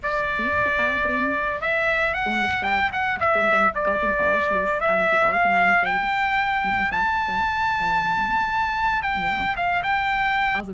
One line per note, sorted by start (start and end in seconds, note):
0.02 1.61 D5
1.61 2.14 E5
2.14 2.63 F#5
2.63 2.90 G5
2.92 3.19 F#5
3.20 3.73 E5
3.74 4.80 D5
4.80 5.32 E5
5.32 5.85 F5
5.85 6.91 G5
6.91 9.02 A5
9.02 9.55 G5
9.56 9.83 F5
9.83 10.60 G5